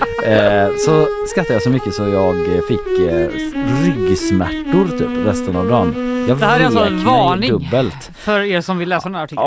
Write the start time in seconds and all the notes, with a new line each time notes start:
0.00 A#4
0.44 G#4
1.30 A#4
1.77 G#4
2.86 F#4
3.09 F4
3.29 D#4
3.52 C#4
3.95 F#4
4.20 E4
4.43 D#4
4.64 C#4
4.86 B3
5.53 A#3
5.92 B3
6.38 A#3
6.83 D#4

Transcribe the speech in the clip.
Eh, så skrattade jag så mycket så jag fick eh, ryggsmärtor typ resten av dagen. Jag Det här är alltså en varning dubbelt. för er som vill läsa den här artikeln.